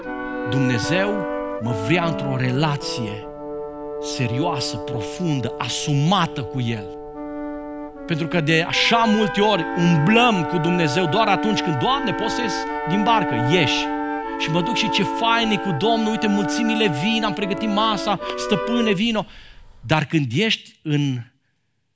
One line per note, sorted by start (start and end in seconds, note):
0.00 0.81 B2
0.00 1.61 D4
0.00 1.61 F#4
0.00 0.79 B4
0.81 1.60 B3
0.81 1.60 D5
1.60 2.00 A3
1.60 2.37 C#4
1.60 8.71 A4
1.60 2.39 E5
2.00 2.40 G3
2.37 2.77 F#3
2.37 9.48 D4
2.37 8.70 F#5
2.77 3.17 E3
3.20 7.12 D3
7.12 7.91 D4
7.94 8.72 C#4
8.70 9.50 B3
8.70 9.50 B4
8.70 10.28 G5
9.50 10.29 C#4
9.50 10.27 E4
9.50 18.19 A4
10.27 11.85 D4
10.27 11.87 D4
10.27 11.86 F#5
11.86 12.67 C#4
11.86 12.63 E4
11.86 12.65 G5
12.63 14.21 D4
12.63 14.22 D4
12.63 13.83 F#5
13.83 14.23 G5
14.22 15.80 C#4
14.22 15.80 E4
14.22 15.41 A5
15.41 15.79 G5
15.79 17.37 D4
15.79 17.39 D4
15.79 17.37 F#5
17.37 18.16 C#4
17.37 18.18 E4
17.37 18.16 E5
18.17 18.97 B3
18.17 18.59 F#4
18.17 18.98 B4
18.17 18.96 D5
18.59 18.98 G4